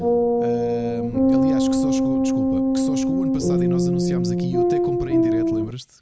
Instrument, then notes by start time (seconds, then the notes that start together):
tuba
0.00 A#3
1.13 C4
3.42 F3
4.52 F4
5.09 E4